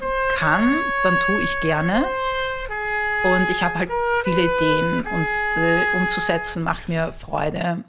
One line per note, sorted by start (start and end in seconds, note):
0.00 0.39 C5
0.39 1.93 C#5
1.93 2.69 C5
2.69 3.86 G#4
3.89 4.24 A#4
4.24 5.02 B4
5.04 6.60 G#4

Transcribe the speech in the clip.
kann, dann tue ich gerne. Und ich habe halt viele Ideen und äh, umzusetzen macht mir Freude.